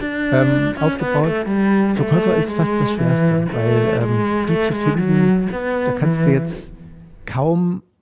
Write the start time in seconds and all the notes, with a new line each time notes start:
0.00 D4
0.75 C#4
0.99 B3
1.24 A3
1.45 G3
1.99 A3
2.47 G#3
2.97 E3
3.52 A3
4.01 G#3
4.48 A3
4.72 G#3
4.97 F#3
5.51 B3
6.01 E3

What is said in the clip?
ähm, aufgebaut. Verkäufer ist fast das Schwerste, weil ähm, die zu finden, da kannst du jetzt kaum